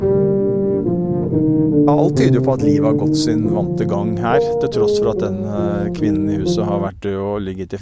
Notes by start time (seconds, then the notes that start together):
0.00 G3
0.85 F3
1.32 D#3
1.70 D3
2.14 C3
2.59 D3
3.00 D#3
3.44 F3
4.30 A#3
4.72 G#3
5.14 F#3
5.56 F3
5.97 D#3
6.44 F3